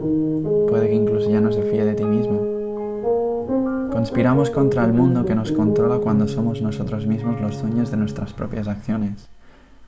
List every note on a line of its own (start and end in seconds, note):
0.00 0.43 D#3
0.44 3.03 G#3
3.03 3.46 A#3
3.48 3.88 C4
3.88 4.10 C#4
4.12 4.33 C4
4.33 4.53 A#3
4.53 4.75 G#3
4.80 4.96 F#3
4.96 5.18 F3
5.21 5.43 F#3
5.46 5.66 D#3
5.66 6.07 G#3
6.07 8.24 C#3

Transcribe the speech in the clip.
puede que incluso ya no se fíe de ti mismo. Conspiramos contra el mundo que nos controla cuando somos nosotros mismos los dueños de nuestras propias acciones.